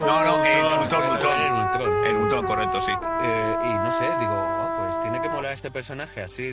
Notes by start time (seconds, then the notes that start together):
0.01 D#4
0.90 E4
1.22 F#4
1.83 G#4
2.41 F#4
3.01 E4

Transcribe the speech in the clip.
No, no, en Ultron, Ultron, Ultron. Correcto, sí. Eh, y no sé, digo, "Guau, pues tiene que molar este personaje así.